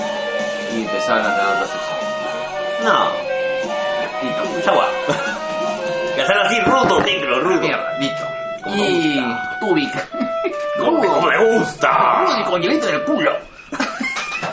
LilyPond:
\new Staff \with { instrumentName = "clarinet" } { \time 4/4 \tempo 4 = 143 d''2 dis''4 f''4 | dis''2 d''4.~ d''16 c''16~ | c''8. d''4 dis''4 c''4~ c''16~ | c''16 cis''8 dis''4 c''4 f''4~ f''16~ |
f''8. cis''4 e''2~ e''16~ | e''8 fis''16 g''16 fis''2. | e''4 d''4 e''4 fis''4 | e''2 d''2 | }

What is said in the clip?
y empezar a la otra sección. No. Listo. Mucha guapa. Que hacerlo así, rudo, negro, rudo. Mierda, listo. Como Y me gusta. Tubik. Como, como me gusta. Rudo y con hielito en el culo.